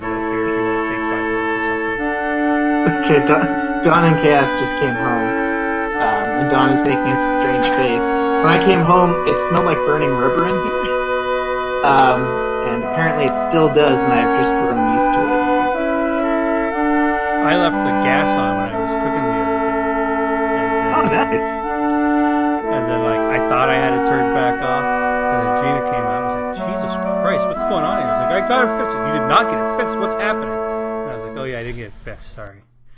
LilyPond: <<
  \new Staff \with { instrumentName = "flute" } { \time 4/4 \tempo 4 = 61 cis''2 fis''2 | g''2 fis''4 g''4 | fis''4 d''4 dis''2~ | dis''4 e''4 fis''4 g''8 fis''8 |
e''4 fis''4 g''4 e''4~ | e''2 fis''4 e''4 | fis''4 d''2 cis''8 d''8 | e''4 cis''2. | }
  \new Staff \with { instrumentName = "oboe" } { \time 4/4 a'1 | b'4 a'2 b'4 | cis''4 b'2.~ | b'2 cis''4 b'4~ |
b'8 a'4. b'4 a'4~ | a'2.~ a'8 g'8 | fis'1 | e'1 | }
  \new Staff \with { instrumentName = "clarinet" } { \time 4/4 e'2 d'2~ | d'4 e'4 d'2 | cis'4 fis'2.~ | fis'4 b4 cis'4 d'4 |
e'4 d'2 cis'4~ | cis'2 d'4 e'4 | cis'4 b2 a4 | b4 a2. | }
  \new Staff \with { instrumentName = "bassoon" } { \time 4/4 a2 d'4 cis'4 | b4 cis'4 d'4 b4 | ais4 b2. | a4 gis4 ais4 b4 |
cis'4 d'4 g4 a4~ | a2 d'4 a4 | ais4 b2 fis4 | gis4 a2. | }
>>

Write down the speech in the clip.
note here if you want to take five minutes or something. Okay, Don, Don and Chaos just came home, um, and Don is making a strange face. When I came home, it smelled like burning rubber in here, um, and apparently it still does, and I've just grown used to it. I left the gas on when I was cooking the other day, and then Oh, nice. And then like I thought I had it turned back off. And then Gina came out and was like, Jesus Christ, what's going on here? I was like, I got it fixed. You did not get it fixed. What's happening? And I was like, Oh yeah, I didn't get it fixed. Sorry.